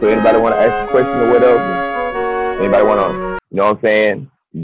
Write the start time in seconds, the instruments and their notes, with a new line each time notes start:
0.00 bassoon C4, clarinet D#4, oboe D#5, flute G#5
0.43 bassoon G#3, clarinet G#4, oboe C5, flute F#5
0.86 bassoon C#4, oboe C#5, flute F5
1.93 bassoon B3
2.11 bassoon A#3, clarinet F#4, flute F#5
2.55 bassoon B3, flute D#5
2.76 oboe B4
2.95 bassoon F#3, flute C#5
3.20 oboe A#4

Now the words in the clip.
So anybody want to ask a question or whatever? Anybody want to, you know what I'm saying?